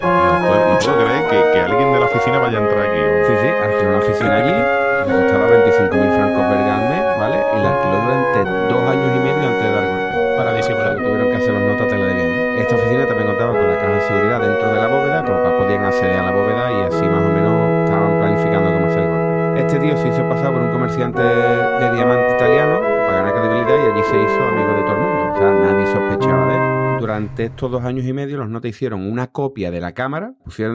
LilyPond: <<
  \new Staff \with { instrumentName = "trumpet" } { \time 4/4 \tempo 4 = 71 gis''4 fis''4 f''4 dis''4~ | dis''4 f''4 fis''4 gis''4~ | gis''2 fis''2~ | fis''4 dis''2. |
e''4 fis''4 dis''2 | e''1~ | e''4 fis''4 dis''4 e''8 d''8 | c''2 b'4 c''4 | }
  \new Staff \with { instrumentName = "horn" } { \time 4/4 cis''8 c''8 ais'4 gis'8 ais'8 c''4~ | c''4 cis''2 dis''4 | cis''4. b'8 ais'2 | cis''4 b'2.~ |
b'4 cis''4 b'2~ | b'1~ | b'4 cis''4 b'2 | a'2 g'2 | }
  \new Staff \with { instrumentName = "trombone" } { \time 4/4 f'8 dis'8 cis'8 dis'8 f'8 fis'8 gis'4~ | gis'2 ais'4 gis'8 fis'8~ | fis'8 dis'8 f'4 cis'2 | fis'1 |
gis'4 fis'2. | gis'1~ | gis'4 fis'2 e'4~ | e'4 d'2 dis'4 | }
  \new Staff \with { instrumentName = "tuba" } { \time 4/4 f4 ais4 cis'4 gis4~ | gis4 cis'4 c'8 ais8 c'4 | cis'4 cis4 fis2 | ais4 b2 ais4 |
gis4 ais4 b2 | e1~ | e4 ais4 b8 a8 gis4 | a8 g8 fis4 g4 c4 | }
>>